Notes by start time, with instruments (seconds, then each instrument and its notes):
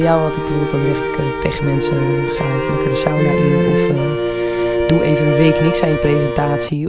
0.00 cello D#3, viola D#4, violin G4 A#4
1.57 cello D3, viola F4, violin A#4
2.34 cello D#3, viola G4, violin C5
3.16 cello F3, viola F4, violin A4
3.94 cello A#2, violin A#4 D5
5.13 cello A#3
5.90 cello A#2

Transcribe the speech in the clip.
jou had ik bijvoorbeeld, dan zeg ik eh, tegen mensen: ga even lekker de sauna in. Of eh, doe even een week niks aan je presentatie.